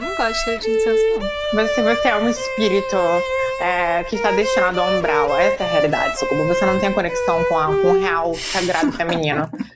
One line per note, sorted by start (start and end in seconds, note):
0.00 0.59 E5
0.62 1.20 A4
1.20 2.35 D5
2.35 4.12 C5
4.12 4.41 A#4
4.41 4.70 C5
4.74 5.02 D5
5.02 5.28 A#4
5.28 5.57 C5
5.59 5.88 D5
5.92 6.16 E5
6.16 7.04 C5
7.07 7.65 B4
7.65 8.24 G4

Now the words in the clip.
não gosto de cheiro de incenso, não. Mas se você é um espírito é, que está destinado ao umbral, essa é a realidade, Sucubo. Você não tem a conexão com, a, com o real sagrado feminino.